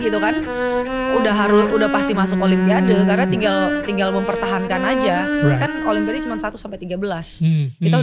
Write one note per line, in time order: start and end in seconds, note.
0.00 0.43 D#4
0.45 0.86 B3
0.86 1.29 C4
1.29 1.70 G#3
1.70 2.12 C#4
2.12 3.41 F#3
3.41 3.84 D4
3.85 4.71 A#3
4.71 5.13 C4
5.13 5.56 D4
5.56 6.42 D#4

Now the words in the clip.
gitu kan udah harus udah pasti masuk Olimpiade karena tinggal tinggal mempertahankan aja Right. kan Olimpiade cuma 1 sampai 13 Hmm, kita hmm.